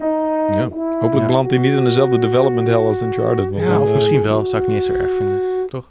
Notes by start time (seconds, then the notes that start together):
0.00 D#4
0.71 E4
1.41 F#4
3.55 G#4
4.30 F#4